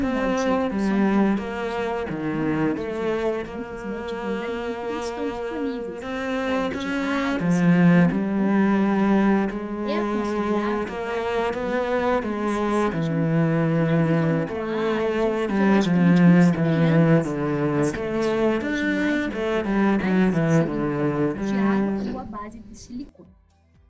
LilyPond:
\new Staff \with { instrumentName = "cello" } { \time 4/4 \tempo 4 = 87 c'4 g4 ais4 dis4 | a4 ais2.~ | ais8. c'4 cis'4 f4 g16~ | g4.~ g16 gis2 ais16~ |
ais8. b4 gis4 e4~ e16~ | e4 a4. g8 f4 | e4 d4 a4 d'4 | a8 g8 fis8 e8 d4 g4 | }